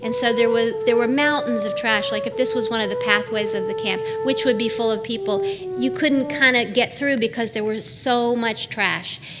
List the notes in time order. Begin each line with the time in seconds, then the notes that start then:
0.00 B4
0.70 A4
1.16 D5
1.86 C#5
2.31 A4
2.80 B4
3.26 A4
5.12 G4
5.58 F#4
6.04 D4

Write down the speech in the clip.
And so there, was, there were mountains of trash. Like if this was one of the pathways of the camp, which would be full of people, you couldn't kind of get through because there was so much trash.